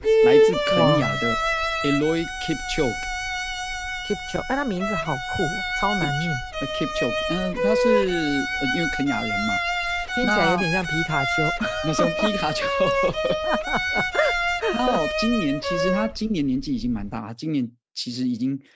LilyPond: \new Staff \with { instrumentName = "violin" } { \time 4/4 \tempo 4 = 119 a'4 d''4 e''2 | fis''1~ | fis''4. e''8 fis''2~ | fis''4 dis''2 b'4 |
fis''2 f''2 | fis''4 gis''8 fis''8 f''4 dis''4~ | dis''4 cis''4 dis''4 fis''4 | f''4 dis''2 cis''4 | }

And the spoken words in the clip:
来自肯亚的 Eliud Kipchoge，Kipchoge，哎，他名字好酷哦，超难念。呃，Kipchoge，嗯，他是呃，因为肯亚人嘛，听起来有点像皮卡丘。那什么皮卡丘？他哦，今年其实他今年年纪已经蛮大，他今年其实已经